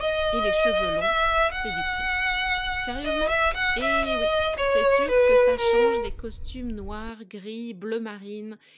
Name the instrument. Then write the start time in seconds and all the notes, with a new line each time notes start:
violin
0.00 D#5
1.01 E5
1.51 F#5
3.04 D#5
3.28 E5
3.54 F#5
3.81 E5
4.04 D#5
4.57 C#5
5.08 B4
5.57 A#4